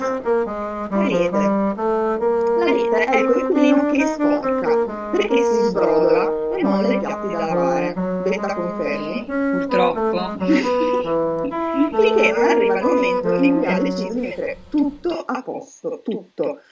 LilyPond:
\new Staff \with { instrumentName = "bassoon" } { \time 4/4 \tempo 4 = 136 c'8 ais8 gis4 g8 f8 g4 | a4 ais2 c'4 | d'4 dis'8 d'8 c'8 ais8 gis4 | ais4 dis2 g4 |
gis4 f4 fis4 gis4~ | gis4 cis'4 b8 a8 gis8 fis8 | b4 e4 e'4 a4 | ais4 b4 f4 fis4 | }